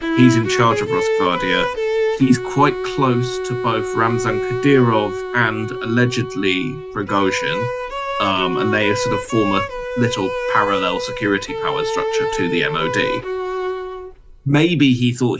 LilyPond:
\new Staff \with { instrumentName = "violin" } { \time 4/4 \tempo 4 = 136 e'4 fis'8 gis'8 a'4 b'4 | a'4 fis'2.~ | fis'1~ | fis'1 |
b'2 cis''4 fis'4 | b'4 cis''4 b'2~ | b'2 a'2~ | a'4 b'4 fis'2 | }